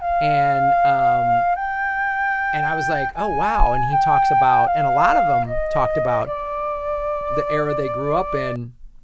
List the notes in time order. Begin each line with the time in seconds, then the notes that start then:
0.00 F5
1.55 G5
3.14 G#5
3.91 G5
4.67 F5
5.46 D#5
6.25 D5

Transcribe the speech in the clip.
and um, and I was like, oh wow. And he talks about, and a lot of them talked about the era they grew up in.